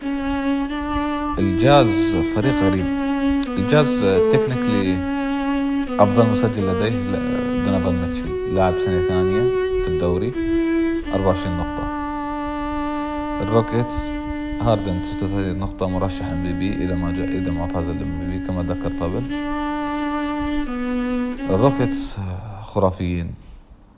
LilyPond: \new Staff \with { instrumentName = "viola" } { \time 4/4 \tempo 4 = 87 cis'4 d'4 e'4. d'8 | cis'4 b4 a8 b8 cis'4~ | cis'8 b4 ais8 b2 | fis'2. e'4 |
d'1~ | d'2. cis'4~ | cis'1 | d'2 b4 cis'4 | }